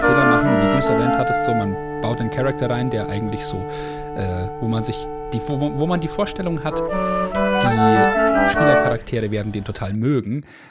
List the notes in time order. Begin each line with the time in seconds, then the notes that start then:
0.00 A#3 D4 F4 D5
0.19 A3
0.40 G3 A#4 E5
0.81 A3 C#4 A4
1.04 F5
1.21 D3 D4
1.64 F#5
6.68 E3
6.87 F#3 D5
7.30 G3 B4 E5
7.52 F#5
7.63 A4 G5
7.73 A3 F#5
7.93 G3
8.12 A3 C#4 E5
8.33 G2 G4
8.51 D3 A3 F#4 D5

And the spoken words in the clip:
Fehler machen, wie du es erwähnt hattest, so man baut einen Charakter rein, der eigentlich so, äh, wo man sich, die, wo, wo man die Vorstellung hat, die Spielercharaktere werden den total mögen,